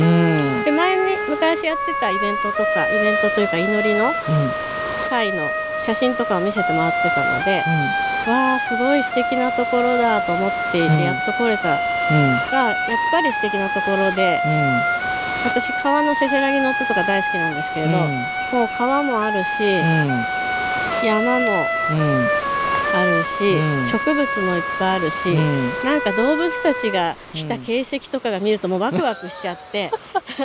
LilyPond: \new Staff \with { instrumentName = "trumpet" } { \time 4/4 \tempo 4 = 71 gis'2 cis''4 dis''4 | e''4 dis''2~ dis''8. f''16~ | f''8. g''4 gis''8 fis''8 f''4~ f''16~ | f''8. fis''4 f''4 fis''8 ais''8 gis''16~ |
gis''8. f''4 fis''4 ais''8 gis''8.~ | gis''8. fis''2 gis''4 fis''16~ | fis''8. e''4~ e''16 d''8 cis''8 d''8 cis''8~ | cis''2 b'2 | }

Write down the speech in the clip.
うん。で前に昔やってたイベントとかイベントというか祈りの会の写真とかを見せてもらってたので、わあすごい素敵なところだと思っていて、うん。やっと来れた。うん。らやっぱり素敵なところでうん。私川のせせらぎの音とか大好きなんですけれど、うん。もう川もあるし、うん。山もうんあるし、うん。植物もいっぱいあるし、うん。なんか動物たちが来た形跡とかが見るともうワクワクしちゃって